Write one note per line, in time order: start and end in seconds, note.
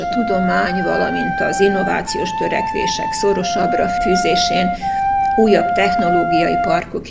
0.00 0.65 F5
0.65 2.02 G5
2.05 3.40 A5
3.40 4.77 F5
4.80 5.45 G5
5.45 6.80 F5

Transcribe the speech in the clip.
a tudomány, valamint az innovációs törekvések szorosabbra fűzésén, újabb technológiai parkok